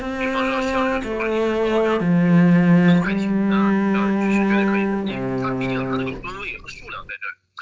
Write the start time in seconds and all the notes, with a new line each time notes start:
0.00 C4
1.04 A3
2.00 F3
3.05 G3
5.09 C3